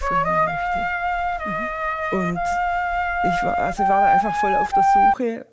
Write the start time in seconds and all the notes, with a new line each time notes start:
0.01 C#5
0.24 D#5
0.46 F5
1.38 D#5
2.34 F5
3.77 G5
4.20 G#5
4.71 G5